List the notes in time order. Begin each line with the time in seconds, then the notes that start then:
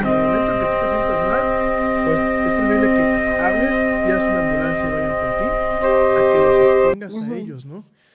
0.00 C4 G4 D#5
5.80 G4 C5